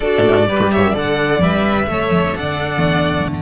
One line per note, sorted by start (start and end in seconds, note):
0.00 0.45 D4
0.00 0.47 F#4
0.00 0.47 A4
0.00 0.71 D5
0.47 0.95 G3
0.47 0.93 G4
0.47 0.72 B4
0.71 0.90 C#5
0.71 0.95 E5
0.90 1.41 D3
0.90 1.41 A4
0.90 1.84 D5
0.97 1.42 F#5
1.41 1.86 G3
1.41 1.88 B4
1.41 2.36 E5
1.86 2.34 A3
1.86 3.28 A4
1.86 2.37 C#5
2.36 3.28 D4
2.36 3.28 D5
2.36 3.28 F#5